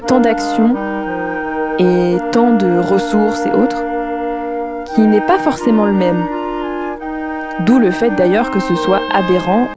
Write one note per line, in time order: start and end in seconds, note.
0.00 0.35 A#3
0.00 0.72 D4
0.00 8.36 A#4
0.00 0.72 F5
0.37 0.72 G#3
0.72 1.05 G3
0.72 2.09 D#4
0.72 2.12 G5
1.05 1.40 F3
1.42 2.09 D#3
2.09 4.88 A#3
2.09 4.88 D4
2.09 4.86 F5
4.86 5.56 D#4
4.86 5.59 D#4
4.86 5.56 G5
5.56 6.98 D4
5.56 5.91 F4
5.56 6.62 A#5
5.95 6.29 D#4
6.29 6.96 F4
6.62 6.97 G#5
6.96 9.74 D#4
6.96 8.03 D#4
6.96 9.07 G5
8.04 8.39 D4
8.36 8.73 C4
8.36 9.74 C5
8.73 9.07 A#3
9.07 9.74 G#3
9.07 9.74 G#5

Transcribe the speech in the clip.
temps d'action et tant de ressources et autres, qui n'est pas forcément le même. D'où le fait d'ailleurs que ce soit aberrant